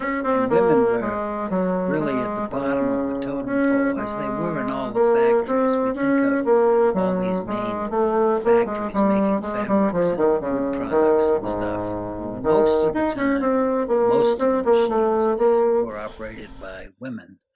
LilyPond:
\new Staff \with { instrumentName = "bassoon" } { \time 4/4 \tempo 4 = 121 cis'8 c'8 ais4 gis4 fis4 | gis4 cis2 cis'4 | gis2 ais4 c'4 | cis'4 ais4 fis4 gis4 |
a4 ais8 gis8 g4 gis8 g8 | f8 dis8 cis4 dis4 gis,4~ | gis,4 dis4 dis'8 cis'8 c'4 | ais4 c'8 ais8 a4 ais4 | }